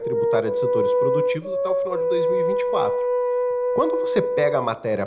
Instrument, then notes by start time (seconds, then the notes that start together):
horn
0.00 A#4
0.44 B4
1.42 C#5
1.89 B4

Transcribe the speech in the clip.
tributária de setores produtivos até o final de 2024. Quando você pega a matéria